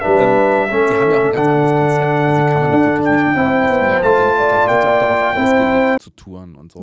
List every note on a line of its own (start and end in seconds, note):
0.00 0.70 G3
0.00 0.68 D4
0.00 0.67 B4
0.00 1.33 E5
0.68 1.35 A3
0.68 1.35 C#4
0.68 3.34 A4
1.35 2.68 D3
1.35 3.35 D4
1.35 3.02 F#5
2.70 3.35 D4
3.04 4.02 G5
3.35 3.68 C4
3.35 4.02 E4
3.35 4.37 C5
3.68 4.02 B3
4.02 4.68 A3
4.02 5.35 F4
4.02 4.67 A5
4.37 5.35 D5
4.67 5.34 A#3
4.67 5.98 G5
5.35 5.98 C4
5.35 5.98 E4
5.35 5.98 C5